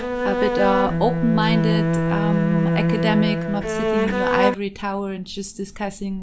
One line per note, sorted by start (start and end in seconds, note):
0.00 0.89 B3
0.89 3.62 E3
3.62 4.07 A3
4.11 4.54 B3